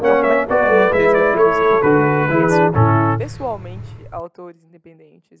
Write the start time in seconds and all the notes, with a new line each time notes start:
0.00 A#3 C#4 C#5 F#5
0.23 E5
0.49 B3 F#4 B4 D5
0.67 A3
0.91 G#3 E4 E5
1.13 D5
1.35 A3 A4 C#5
1.82 D3 F#4 B4
2.28 E3 E4 G#4
2.49 D4
2.74 A2 C#4 E4 A4